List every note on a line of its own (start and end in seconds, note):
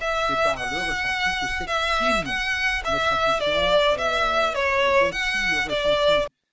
0.00 0.56 E5
0.56 1.67 F#5
1.67 2.24 E5
2.25 2.82 F#5
2.84 3.40 E5
3.40 3.97 D5
3.97 4.54 E5
4.54 5.11 C#5
5.11 5.68 F#5
5.69 6.26 D5